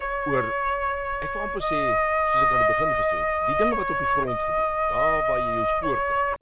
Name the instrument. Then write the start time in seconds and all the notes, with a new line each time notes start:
flute
0.00 C#5
1.59 D#5
3.71 C#5
4.26 D#5
5.82 C#5